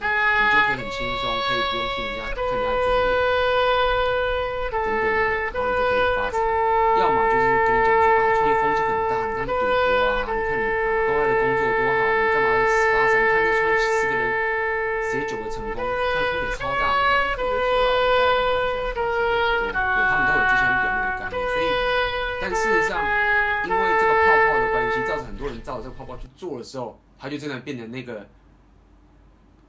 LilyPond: \new Staff \with { instrumentName = "oboe" } { \time 4/4 \tempo 4 = 76 gis'4 cis''2 b'4~ | b'2 a'4 b'4 | a'1 | b'4 a'2.~ |
a'1 | b'4 cis''4 b'2 | ais'4 fis'2 b'4~ | b'8 a'8 gis'4 a'2 | }